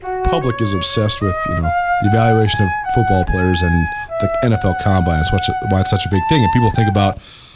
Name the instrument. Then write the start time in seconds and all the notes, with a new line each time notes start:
flute
0.02 F#4
0.41 C#5
1.20 D#5
1.62 F5
2.03 F#5
2.45 G#5
2.84 F#5
3.26 G#5
4.08 E5
4.49 F#5
6.11 A5
6.74 G5
6.92 F#5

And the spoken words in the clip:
public is obsessed with you know the evaluation of football players and the NFL combine. It's why it's such a big thing, and people think about,